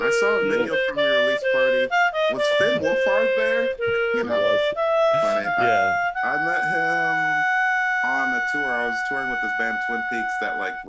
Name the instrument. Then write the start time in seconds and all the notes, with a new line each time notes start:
clarinet
0.00 A#4
0.70 C5
0.96 D5
1.42 C5
1.90 F5
2.12 D#5
2.36 D5
2.81 C5
3.78 A#4
4.28 D5
4.75 E5
5.43 F5
6.13 F#5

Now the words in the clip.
I saw a Yeah. video from your release party. Was Finn Wolfhard there? You It know, was funny. Yeah. I met him on a tour. I was touring with this band Twin Peaks that like Hmm.